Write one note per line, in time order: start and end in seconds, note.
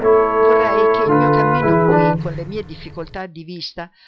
0.00 1.05 A3
0.00 1.08 E4
0.00 1.60 A4
0.00 1.10 C#5
1.05 1.58 D3
1.05 1.61 F4
1.11 2.18 B4
1.60 2.17 E3
1.60 1.88 E4
1.60 2.13 G#4
1.90 2.17 D4